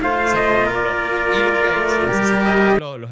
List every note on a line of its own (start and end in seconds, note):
0.00 0.70 A3
0.00 2.08 F4
0.00 0.66 C5
0.00 0.35 F5
0.35 0.70 D#5
0.66 1.74 A#3
0.66 2.75 A#4
0.74 2.44 D5
1.74 2.09 A3
2.08 2.79 G3
2.08 2.78 G4
2.44 2.79 D#5